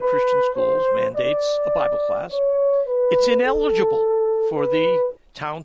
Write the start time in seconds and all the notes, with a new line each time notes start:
0.00 B4
0.54 C5
1.14 D5
2.30 C#5
2.86 B4
3.43 A4
4.55 B4